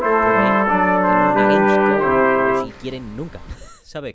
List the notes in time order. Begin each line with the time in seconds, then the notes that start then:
0.00 A3 E4 A4 C5
0.34 G3
0.68 F#3 D4 D5
1.02 C5
1.34 G3 G4 B4
1.99 C3 E4 C5